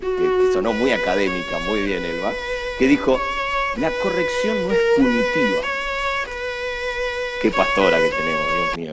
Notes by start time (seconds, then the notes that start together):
0.02 F#4
0.64 B4
1.27 C#5
1.86 B4
3.13 C#5
3.77 B4
4.70 A#4
5.00 B4
5.62 C#5
6.26 B4
7.52 C#5
7.80 B4
8.11 C#5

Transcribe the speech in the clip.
que, sonó muy académica, muy bien Elba, que dijo, la corrección no es punitiva. Qué pastora que tenemos, Dios mío.